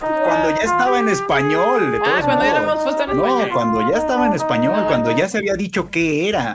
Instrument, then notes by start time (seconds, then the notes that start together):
trombone
0.01 D#4
0.65 F4
0.86 G4
1.30 G#4
2.21 D4
2.63 D#4
3.07 G4
3.50 F4
3.93 D#4
4.14 D4
4.38 D#4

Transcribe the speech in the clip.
cuando ya estaba en español. De ah, cuando ya lo hemos puesto en español. No, cuando ya estaba en español, cuando ya se había dicho qué era.